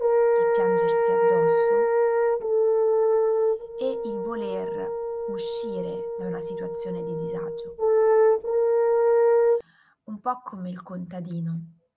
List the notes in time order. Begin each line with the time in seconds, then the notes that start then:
0.00 A#4
2.40 A4
3.59 A#4
7.78 A4
8.43 A#4